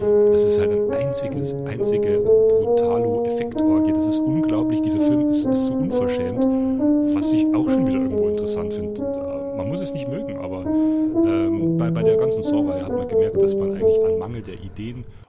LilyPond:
\new Staff \with { instrumentName = "tuba" } { \time 4/4 \tempo 4 = 135 gis2 cis'4 cis4 | gis4 a4 ais2 | dis'2.~ dis'16 d'8.~ | d'16 c'4 b4 c'4 d'8.~ |
d'16 dis'4 c'4 gis4.~ gis16~ | gis16 cis'2.~ cis'8. | dis'4 e'4 e4 a4 | d'8 cis'8 b8 a8 g4 a4 | }